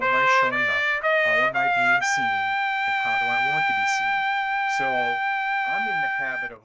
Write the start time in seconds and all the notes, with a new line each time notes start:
0.00 C5
0.51 D5
1.02 D#5
1.54 F5
2.00 G5